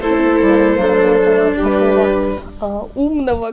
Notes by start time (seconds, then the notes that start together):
0.00 A3 E4 A4 C5
0.41 G3
0.76 F#3 D4 A4
1.56 G3 G4
1.63 B4